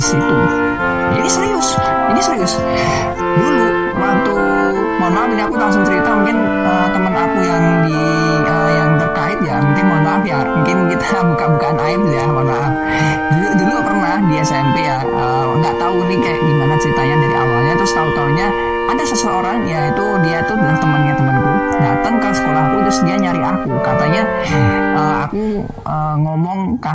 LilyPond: <<
  \new Staff \with { instrumentName = "flute" } { \time 4/4 \tempo 4 = 76 ais'4 a'4 g'4 f'4 | c''2. d''4 | e''2 d''2 | ais'4 c''4 d''2 |
g''2 a''4 ais''4~ | ais''1~ | ais''4 g''2~ g''8 f''8 | dis''2 d''8 c''8 ais'4 | }
  \new Staff \with { instrumentName = "oboe" } { \time 4/4 f'2 e'4 c'4 | a'4 g'8 f'8 a'8 g'8 fis'4 | b'4 a'8 g'8 fis'2 | g'4 f'2 ais'4~ |
ais'2 c''4 d''4~ | d''1~ | d''2 c''4 g'4~ | g'2 a'4 g'4 | }
  \new Staff \with { instrumentName = "clarinet" } { \time 4/4 d'4 c'4. ais8 a4 | f'4 c'8 d'8 e'4 d'4~ | d'4 cis'4 a2 | d'4 c'4 ais4 f'4 |
dis'2. f'4~ | f'1~ | f'2 dis'4 d'4 | c'2 a4 d'4 | }
  \new Staff \with { instrumentName = "bassoon" } { \time 4/4 ais,4 f4 c4 f,4 | f4 e4 a4 b8 a8 | g4 a4 d2 | g4 a4 ais2 |
dis'4 d'4 c'4 ais4~ | ais1~ | ais4 b4 c'4 b4 | c'2 fis4 g4 | }
>>